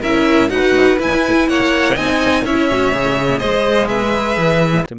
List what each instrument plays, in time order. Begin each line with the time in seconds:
0.00 cello C#4, viola E4, violin A#4 E5
0.49 cello D#4, viola F#4, violin B4 F#5
0.98 viola E4, cello E4, violin G#5
1.48 cello A#3, violin C#5 F#5
1.93 cello C4, viola D#4, violin D#5 G#5
2.44 cello C#4, viola E4, violin C#5 E5
2.70 viola F#4
2.91 cello C#3, viola G#4
3.39 cello G#3, violin C5 D#5
3.87 violin B4 E5
4.37 cello E3